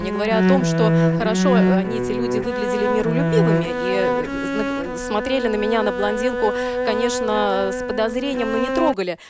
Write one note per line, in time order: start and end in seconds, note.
0.00 0.30 G#3
0.30 0.58 F#3
0.58 1.19 E3
1.23 1.83 F#3
1.83 2.43 B2
2.43 3.04 B3
3.04 3.64 E3
3.64 4.25 B3
4.25 4.85 C#4
4.85 8.33 B3
8.36 8.94 C4